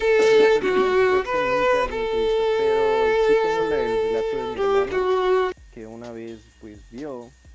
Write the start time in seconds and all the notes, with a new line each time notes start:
0.00 A4
0.61 F#4
1.25 B4
1.90 A4
4.56 G4
4.91 F#4